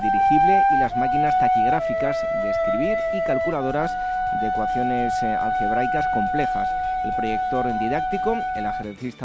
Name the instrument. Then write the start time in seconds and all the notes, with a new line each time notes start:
flute
0.00 G5
0.89 F#5
1.77 E5
3.57 F#5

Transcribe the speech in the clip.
dirigible y las máquinas taquigráficas de escribir y calculadoras de ecuaciones eh, algebraicas complejas, el proyector didáctico, el ajedrecista